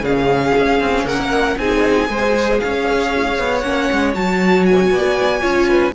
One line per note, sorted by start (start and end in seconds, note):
0.00 0.51 C#3
0.00 1.04 G#4
0.00 1.07 F5
0.07 1.60 C#4
0.57 0.80 C#4
0.80 1.04 C4
1.04 1.55 A#3
1.04 1.57 A#4
1.04 1.58 F#5
1.58 2.08 C4
1.58 2.06 D#4
1.58 2.10 G#4
1.58 2.59 G#5
2.06 2.60 G#3
2.06 3.60 G#4
2.06 2.61 C5
2.59 3.39 C#4
2.59 4.93 C#5
2.59 3.59 F5
3.39 3.63 B3
3.59 3.89 A#3
3.59 4.14 C#4
3.59 4.11 F#5
3.91 4.15 G#3
4.14 4.90 F#3
4.14 5.40 F#4
4.14 4.65 A5
4.65 5.92 G#5
4.90 5.42 B3
4.90 5.41 D5
5.40 5.92 C#4
5.40 5.91 F4
5.40 5.67 C#5
5.68 5.92 B4